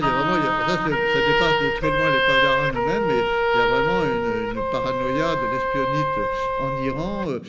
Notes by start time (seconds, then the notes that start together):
0.01 D#4
0.90 A#4
1.82 C5
2.74 A#4
4.55 C5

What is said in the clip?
il y a vraiment, ça, dépasse de très loin les Padarans eux-mêmes, mais il y a vraiment une, paranoïa de l'espionnite en Iran